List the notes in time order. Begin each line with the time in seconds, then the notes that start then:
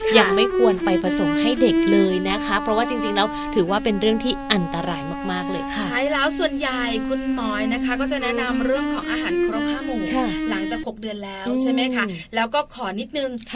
0.00 A4
0.26 G4
0.49 F#4
0.80 E4
1.03 D4
1.57 E4
2.08 D4
3.67 C#4
6.68 C4
8.20 A#3
8.46 C4
8.74 D4
9.01 D#4
9.28 F4
9.52 D4
9.80 D#4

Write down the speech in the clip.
ยังไม่ควรไปผสมให้เด็กเลยนะคะ เพราะว่าจริงๆแล้วถือว่าเป็นเรื่องที่อันตรายมากๆเลยค่ะ ใช่แล้วส่วนใหญ่คุณหมอยนะคะ ก็จะแนะนำเรื่องของอาหารครบห้าหมู่ หลังจาก6เดือนแล้วใช่ไหมคะแล้วก็ขอนิดนึง